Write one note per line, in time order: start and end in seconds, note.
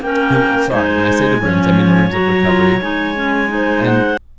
0.00 0.70 A#3
0.00 0.70 C#4
0.00 0.67 A#4
0.00 0.71 G5
0.67 1.42 G#3
0.67 1.40 D#4
0.67 1.36 C5
0.67 2.11 G#5
1.40 2.11 F3
1.40 2.10 C#4
1.40 3.51 C#5
2.11 2.80 F#3
2.11 2.44 F#4
2.11 2.81 A#5
2.44 2.79 F4
2.80 4.17 G#3
2.80 3.14 D#4
2.80 3.85 G#5
3.14 3.47 C#4
3.47 4.17 D#4
3.53 4.17 C5
3.85 4.17 F#5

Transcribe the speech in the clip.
and sorry, when I say the rooms, I mean the rooms of recovery. And